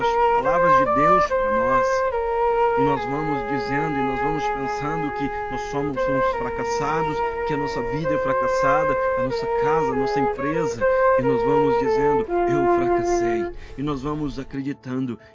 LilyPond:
\new Staff \with { instrumentName = "flute" } { \time 4/4 \tempo 4 = 142 ais'4 c''4 d''4 c''4~ | c''4 ais'2 gis'4~ | gis'1~ | gis'2 c''4 ais'4~ |
ais'2. c''4~ | c''2 ais'4. gis'8~ | gis'8 cis''8 ais'8 c''4 ais'4. | a'4 f'2. | }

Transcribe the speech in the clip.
as palavras de Deus para nós. E nós vamos dizendo e nós vamos pensando que nós somos uns fracassados, que a nossa vida é fracassada, a nossa casa, a nossa empresa, e nós vamos dizendo eu fracassei. E nós vamos acreditando